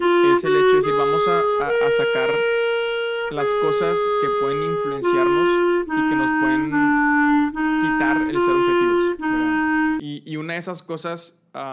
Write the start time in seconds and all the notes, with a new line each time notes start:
0.00 F4
0.41 F#4
0.82 G#4
1.66 A#4
3.36 G#4
5.01 F4
5.85 D#4
6.68 D4
7.52 D#4
8.31 F4
9.18 D#4